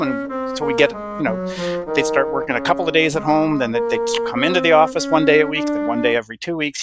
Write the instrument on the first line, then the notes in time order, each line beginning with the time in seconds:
bassoon
0.00 C#4
0.28 C4
0.60 A#3
0.92 G#3
1.25 F#3
1.56 F3
1.85 D#3
2.48 C#3
3.13 G#3
3.71 A#3
4.32 C4
4.93 C#4
5.54 D4